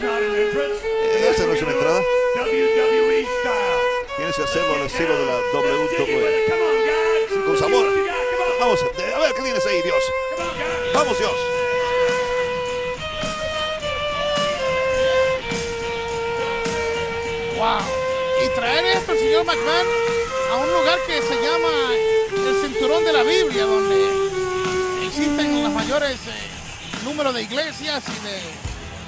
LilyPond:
\new Staff \with { instrumentName = "violin" } { \time 4/4 \tempo 4 = 74 gis'4 a'4 b'4 a'4 | b'4 cis''4 b'4. a'8~ | a'4 g'4 b'4 c''4~ | c''4 b'2. |
dis''4 d''4 c''4 ais'4~ | ais'2 c''4 ais'8 a'8 | ais'4 c''4 ais'4 a'8 g'8 | a'4 g'4 fis'4 d'4 | }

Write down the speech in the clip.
That's not an entrance. Esta no es una entrada. WWE style. Tienes que hacerlo al estilo de la WWE. Sí, con sabor. Vamos, a ver qué tienes ahí, Dios. Vamos, Dios. Wow. Y traer esto el señor McMahon a un lugar que se llama el cinturón de la Biblia, donde existen los mayores eh, números de iglesias y de